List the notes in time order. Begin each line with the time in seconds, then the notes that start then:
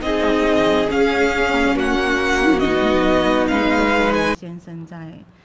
0.00 C4 D#4 G#4 D#5
0.89 C#4 F5
1.75 A#3 F#4 F#5
2.59 D#4 D#5
2.66 B3
3.47 G#3 B4 F5
4.13 G#5